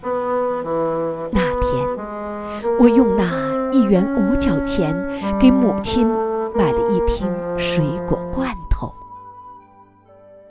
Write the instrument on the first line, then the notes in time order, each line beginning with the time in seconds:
bassoon
0.02 B3
0.63 E3
1.32 B3
1.96 G#3
2.61 A#3
3.28 C4
3.92 C#4
5.21 G3
5.84 A3
6.52 A#3
7.19 F3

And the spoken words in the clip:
那天，我用那一元五角钱给母亲买了一听水果罐头。